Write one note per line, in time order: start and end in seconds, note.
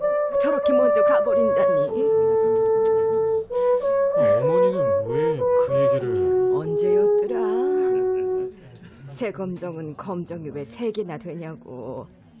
0.00 0.32 D5
0.32 0.63 C#5
0.63 1.24 D5
1.24 1.87 C#5
1.88 3.46 A4
3.50 3.80 B4
3.80 4.11 C#5
4.11 4.41 D5
4.41 4.72 B4
4.72 5.04 C#5
5.05 5.37 A#4
5.37 5.67 B4
5.67 5.99 C#5
5.99 6.62 F#4
6.63 7.26 G#4
7.26 8.52 F#4